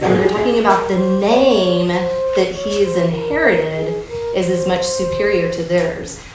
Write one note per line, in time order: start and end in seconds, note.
0.02 0.61 G#4
0.61 0.93 A#4
0.94 1.25 C5
1.25 1.88 C#5
1.88 2.50 C5
2.52 2.83 C#5
2.83 3.10 C5
3.10 3.72 A#4
3.73 4.05 G#4
4.08 4.38 A#4
4.38 5.63 C5